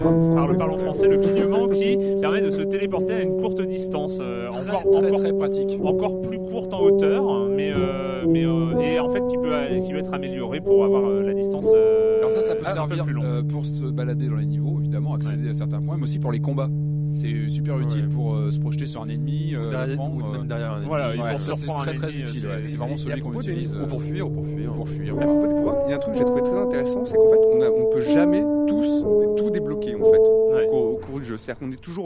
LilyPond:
\new Staff \with { instrumentName = "tuba" } { \time 4/4 \tempo 4 = 62 e8 fis8 g2 fis4~ | fis4 g4 fis4 g4 | fis8 e8 b4 fis4 g4 | a4 d2.~ |
d1~ | d1~ | d2 d'8 cis'8 b4 | a4 d'4 gis4 a4 | }